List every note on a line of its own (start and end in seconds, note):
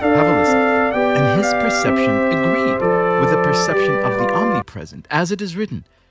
0.00 0.45 D4
0.00 0.92 A4
0.00 1.85 D5
0.00 0.91 F5
0.45 0.92 C4
0.91 1.83 B3
0.91 2.79 G4
0.91 1.37 G5
1.41 1.86 F5
1.83 2.76 C4
1.83 3.72 C5
1.83 2.79 E5
2.79 3.68 F3
2.79 3.69 A4
2.79 4.62 D5
3.68 4.60 G3
3.68 4.15 G4
3.68 4.62 B4
4.17 4.62 F4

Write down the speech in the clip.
Have a listen. And his perception agreed with the perception of the omnipresent, as it is written,